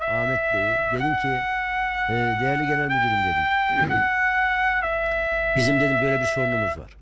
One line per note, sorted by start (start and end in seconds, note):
0.00 0.97 E5
0.99 2.89 F#5
2.89 3.86 G5
3.88 4.82 F#5
4.82 6.75 E5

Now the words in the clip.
Ahmet Bey'i. Dedim ki e, değerli genel müdürüm dedim. Bizim dedim böyle bir sorunumuz var.